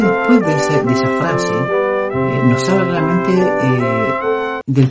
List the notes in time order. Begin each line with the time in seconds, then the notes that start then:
0.00 A3 C4 A4 F5
0.40 B3 D4 G4 D5
0.84 C4 E5
1.25 F3 A4 D5
1.67 G3 B3 G4
2.10 C3 C4 E5
2.94 C4 E4 C5
3.34 B3 D4 D5
3.79 C4 E5
4.20 A3 A4 F#5